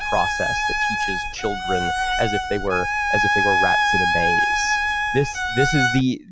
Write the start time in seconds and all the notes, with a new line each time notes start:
0.00 G#5
1.38 F#5
2.69 G#5
5.34 F#5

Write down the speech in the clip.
process that teaches children as if they were as if they were rats in a maze this this is the